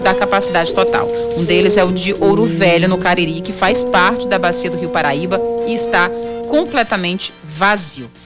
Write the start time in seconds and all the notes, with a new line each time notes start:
0.00 B3
0.73 A#3
1.45 G#3
1.86 F#3
2.18 E3
2.92 F#3
3.66 B3
5.30 A#3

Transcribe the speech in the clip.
da capacidade total. Um deles é o de Ouro Velho, no Cariri, que faz parte da bacia do Rio Paraíba e está completamente vazio.